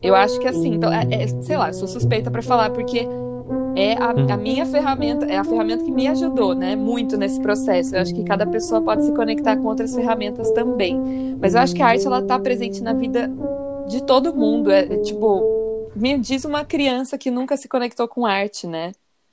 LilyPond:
\new Staff \with { instrumentName = "tuba" } { \time 4/4 \tempo 4 = 121 b4 e4 b,4 fis4 | b,4 b2 c'4 | b4 c'4 d'4 e'4 | c'1 |
f4 f'8 e'8 d'4 c'4 | b4 a8 b8 c'4 f4 | g2 c'4 cis'4~ | cis'4 d'4 gis4 a4 | }